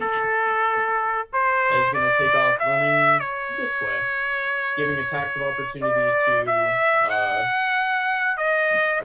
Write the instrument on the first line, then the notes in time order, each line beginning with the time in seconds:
trumpet
0.00 A4
1.33 C5
1.93 D5
2.59 E5
3.19 C#5
5.81 D5
6.46 E5
7.09 F#5
8.37 D#5